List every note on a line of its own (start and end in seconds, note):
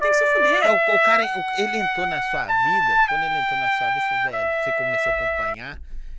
0.00 0.61 D5
0.61 1.22 E5
1.22 2.44 F#5
2.48 3.07 A5
3.07 4.30 G5
4.32 5.54 E5